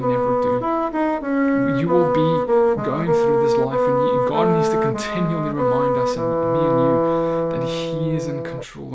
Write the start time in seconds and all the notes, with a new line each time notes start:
0.00 B3
0.60 E4
0.92 D#4
1.21 C#4
1.86 B3
2.46 A#3
2.76 G#3
3.05 A#3
3.69 B3
4.32 A3
4.92 G#3
5.56 B3
6.15 E3